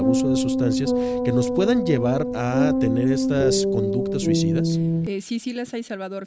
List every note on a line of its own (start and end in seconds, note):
0.00 0.84 C4
0.84 2.52 B3
2.52 3.36 C4
3.38 4.22 G3
4.22 5.06 E3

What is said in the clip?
abuso de sustancias, que nos puedan llevar a tener estas conductas suicidas? Eh, sí, sí las hay, Salvador.